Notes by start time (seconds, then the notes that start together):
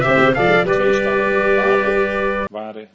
0.00 G4 C5 E5
0.07 C4
0.34 F3 A4 D5 F5
0.64 G3 G4 B4 D5